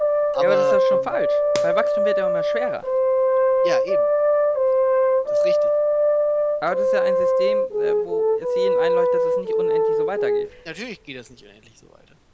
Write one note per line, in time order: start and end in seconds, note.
0.00 0.34 D5
0.34 1.04 C5
1.09 2.82 D5
2.82 3.87 C5
3.87 4.55 D5
4.55 5.25 C5
5.25 6.65 D5
6.67 7.70 C5
7.70 8.05 G#4
8.07 8.40 A4
8.40 9.44 B4
9.44 10.13 A4
10.13 10.47 G#4